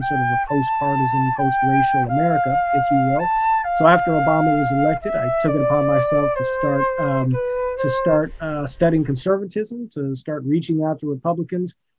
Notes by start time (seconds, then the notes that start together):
0.00 G5
0.47 A5
1.37 G5
2.08 F5
3.18 A5
3.63 F5
5.01 E5
5.47 D5
6.35 C5
7.32 B4
7.76 C5